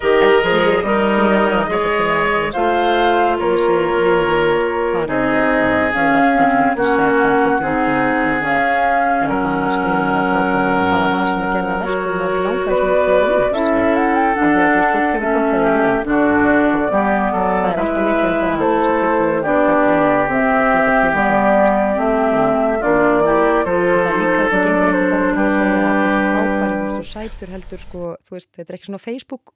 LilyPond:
<<
  \new Staff \with { instrumentName = "flute" } { \time 4/4 \tempo 4 = 71 dis''2. f''4 | cis''2 dis''4 f''4 | fis''2 f''4 fis''4~ | fis''2 cis''4 d''4 |
e''8 fis''16 g''16 fis''4 e''4 d''4~ | d''4 e''4 c''4 d''4 | e''4 d''4 e''4 d''4 | c''4 d''8 c''8 b'2 | }
  \new Staff \with { instrumentName = "oboe" } { \time 4/4 ais'4 dis'4 cis''4 c''4 | ais'2 gis'2 | fis'4 gis'2 ais'4~ | ais'2. b'4 |
a'2~ a'8 g'8 fis'4 | g'8 a'8 b'4 a'4 g'4~ | g'2. f'8 g'8 | a'2 g'2 | }
  \new Staff \with { instrumentName = "clarinet" } { \time 4/4 g'8 gis'8 ais'4 gis'4 f'4~ | f'2 dis'4 cis'8 c'8 | cis'4 dis'4 cis'2~ | cis'2 fis'2 |
e'4 d'4 cis'4 d'4 | b4 e'2 d'4 | c'4 b4 c'4 d'8 e'8 | f'8 dis'8 d'2. | }
  \new Staff \with { instrumentName = "bassoon" } { \time 4/4 dis8 f8 g4 gis4 a4 | ais2 c'4 cis'4 | ais4 c'4 cis'4 fis4~ | fis2. b4 |
cis'4 d'4 a4 d4 | g8 fis8 gis4 a4 b4 | c'4 g4 a4 ais4 | f4 fis4 g2 | }
>>